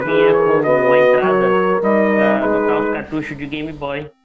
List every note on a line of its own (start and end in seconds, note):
0.00 0.63 E3
0.00 0.63 G#4
0.00 0.35 G#4
0.00 0.30 B4
0.32 0.62 A#4
0.32 0.62 C#5
0.62 1.21 B3
0.62 1.82 F#4
0.62 1.21 B4
0.62 1.21 D#5
1.21 1.81 F#3
1.21 2.40 A#4
1.21 1.80 C#5
1.81 2.40 G3
1.81 3.01 D#4
1.81 2.41 D#5
2.40 3.02 G#3
2.40 3.00 G#4
2.40 3.00 B4